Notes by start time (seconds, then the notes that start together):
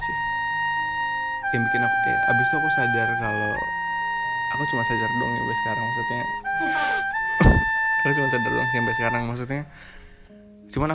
0.00 A#5
1.42 G5
3.20 G#5
3.56 A#5
6.43 G5
7.11 A5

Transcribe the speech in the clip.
sih yang bikin aku eh, abis itu aku sadar kalau aku cuma sadar dong sampai sekarang maksudnya. Aku cuma sadar dong sampai sekarang maksudnya cuman